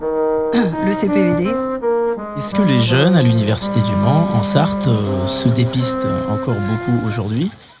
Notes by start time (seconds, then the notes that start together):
0.00 D#3
0.71 D#4
1.06 D4
1.44 C4
1.80 A#3
2.16 G#3
2.50 G3
2.86 F3
3.59 G3
5.03 C3
5.78 C4
6.48 F4